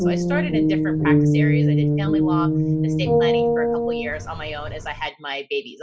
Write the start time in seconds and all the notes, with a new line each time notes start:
0.00 F3
0.48 D#3
1.02 D3
2.03 D#3
3.06 A#3